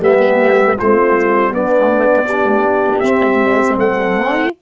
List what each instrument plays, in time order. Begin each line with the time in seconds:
0.00 tuba G3, trombone B3, horn G4, trumpet E5
0.77 tuba A3, trombone C4, horn F4, trumpet C5
1.50 tuba B3, trombone B3, horn D4, trumpet D5
2.25 horn G4
2.31 trombone D4
2.99 tuba C4, trombone C4, trumpet E5
3.77 tuba A3, horn A4, trumpet F#5